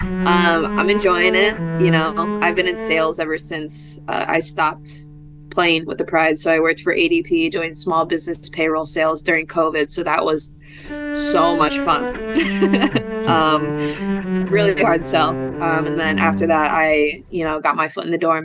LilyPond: \new Staff \with { instrumentName = "cello" } { \time 4/4 \tempo 4 = 116 fis4 gis4 a4 e4 | gis4 a4 d2~ | d1~ | d1~ |
d1~ | d4 d'4. cis'8 b8 a8 | g4 a4 d4 g8 fis8 | e8 d8 c4 d4 g,4 | }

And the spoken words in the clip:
um, I'm enjoying it. You know, I've been in sales ever since uh, I stopped playing with the Pride. So I worked for ADP doing small business payroll sales during COVID. So that was so much fun. um, really hard sell. Um, and then after that, I, you know, got my foot in the door in